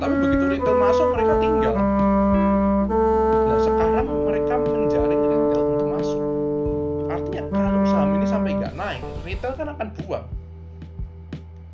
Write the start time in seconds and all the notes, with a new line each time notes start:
0.00 C#4
0.58 B3
1.15 A3
1.73 G3
2.87 A3
4.04 D3
7.50 G3